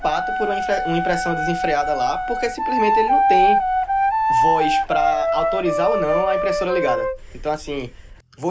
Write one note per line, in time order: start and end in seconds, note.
0.00 2.56 F#5
2.57 3.08 A5
3.08 3.59 G5
3.59 3.84 F#5
3.87 4.10 G5
4.10 4.59 A5
4.59 4.85 G5
4.88 5.11 F5
5.11 5.63 E5
5.63 6.66 D5
6.66 7.17 C5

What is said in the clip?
pato por uma, uma impressão desenfreada lá, porque simplesmente ele não tem voz pra autorizar ou não a impressora ligada. Então, assim, vou